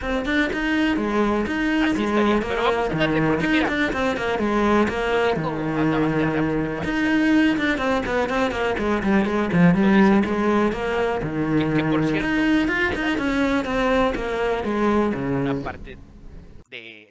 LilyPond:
\new Staff \with { instrumentName = "cello" } { \time 4/4 \tempo 4 = 123 c'8 d'8 dis'4 gis4 dis'4 | gis4 ais4 dis4 dis'8 d'8 | c'8 ais8 gis4 ais4 dis4~ | dis2 dis'4. d'8 |
c'8 b8 c'8 ais8 gis8 g8 gis8 f8 | g4 gis4 ais4 dis4~ | dis4 dis'4 f'8 dis'8 cis'4 | c'4 ais4 gis4 cis4 | }